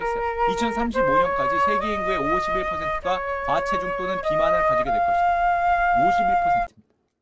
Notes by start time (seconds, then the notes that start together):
0.00 A#4
0.94 C5
1.23 C#5
1.80 D#5
3.02 C#5
4.23 D#5
4.85 F5